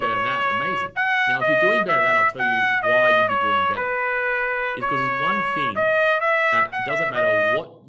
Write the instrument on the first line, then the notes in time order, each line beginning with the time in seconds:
trumpet
0.00 C#5
0.95 F#5
1.39 D#5
1.87 E5
2.38 F#5
2.82 D#5
3.28 C#5
3.76 B4
4.80 C#5
5.75 D#5
6.20 E5
6.72 F#5
6.89 E5
7.14 D#5